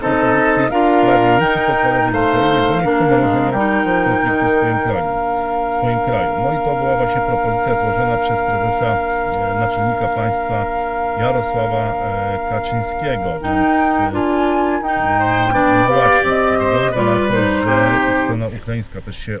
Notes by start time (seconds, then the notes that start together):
0.00 C4 D#4 A4 D#5
0.70 D4 F4 A#4 F5
1.39 D#4 G5
2.11 A3 C5 F5
2.82 A#3 D4 A#4
3.20 G#3
3.51 G3 D#4 G5
3.84 F3
4.25 D#3
4.93 A#3 D4 F5
13.40 D#4 G5
14.11 D4 F4 G#5
14.81 D#4 G5
15.19 C5
15.50 B3 D4 D5
15.88 G4 F5
16.22 C4 D#5
16.59 C5
16.91 G3 F4 B4 D5
17.32 D#4 C5
17.65 C3 G4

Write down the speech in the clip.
propozycji w sprawie misji pokojowej w Ukrainie, bo nie chce mrożenia konfliktu w swoim kraju. W swoim kraju. No i to była właśnie propozycja złożona przez prezesa, e, naczelnika państwa Jarosława e, Kaczyńskiego, więc e, mm, no właśnie, wygląda na to, że strona ukraińska też się